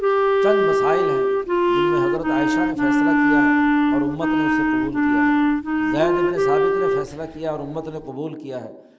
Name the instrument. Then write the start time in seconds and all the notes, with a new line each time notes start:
clarinet
0.00 G4
1.46 F4
2.20 D#4
2.74 D4
4.17 D#4
4.90 D4
5.62 D#4
5.98 F4
6.34 G4